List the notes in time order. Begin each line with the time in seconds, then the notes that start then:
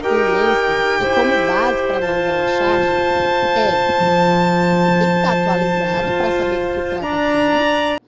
0.00 D#4 G4 A#4 G5
1.00 E4 C5
2.00 F4 A5
3.99 F3
6.01 F4
7.00 D4 D5 A#5